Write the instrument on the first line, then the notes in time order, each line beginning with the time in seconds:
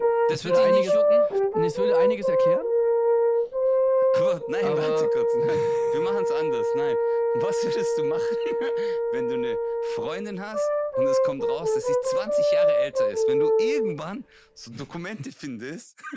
horn
0.00 A#4
0.48 C5
0.87 D5
1.31 G4
1.52 A4
1.75 B4
2.21 C5
2.61 A#4
3.52 C5
4.39 A#4
10.52 D5
10.93 C5
11.39 A#4
11.61 A4
11.82 B4
12.03 C5
12.26 D5
12.93 C5
13.12 A4